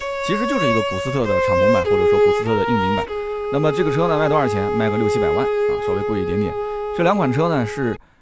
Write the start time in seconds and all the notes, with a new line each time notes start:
0.00 C#5
1.24 C5
1.85 G#4
2.46 A#4
3.08 G#4